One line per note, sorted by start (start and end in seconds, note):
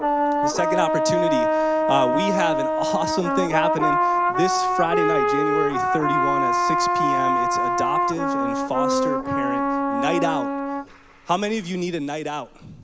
0.00 0.55 D4
0.56 3.22 D#4
3.22 3.50 C#4
3.51 3.78 D#4
3.80 4.34 F4
4.34 4.88 F#4
4.89 5.71 G#4
5.72 6.00 F#4
6.00 8.16 F4
8.16 8.70 C#4
8.70 9.23 C4
9.23 10.87 C#4